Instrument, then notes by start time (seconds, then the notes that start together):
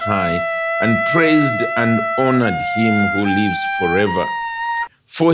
trumpet
0.00 E5
2.42 F5
3.24 G5
4.05 A#5